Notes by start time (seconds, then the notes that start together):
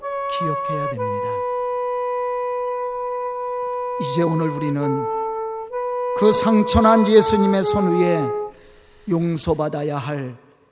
0.00 C#5
0.95 B4
4.76 A4
5.70 B4
7.11 A4
7.58 G#4